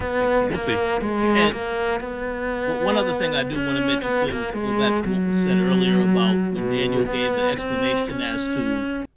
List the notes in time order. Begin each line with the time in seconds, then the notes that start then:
0.00 B3
0.54 A#3
1.01 G#3
1.51 A#3
2.00 B3
3.55 C#4
4.02 B3
4.31 A#3
4.53 G#3
5.05 F#3
6.56 B2
7.06 B3
7.57 C4
8.09 C#4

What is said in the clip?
They can't. We'll be. see. They can't. And be one other thing I do want to mention too, to go back to what was said earlier about when Daniel gave the explanation as to